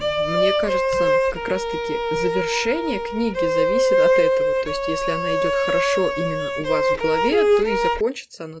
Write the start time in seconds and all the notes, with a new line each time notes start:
0.00 D5
0.66 C5
1.34 A#4
3.34 C5
4.65 C#5
6.64 C5
6.98 A#4
7.31 G#4
7.65 A#4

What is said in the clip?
Мне кажется, как раз-таки завершение книги зависит от этого. То есть если она идет хорошо именно у вас в голове, то и закончится она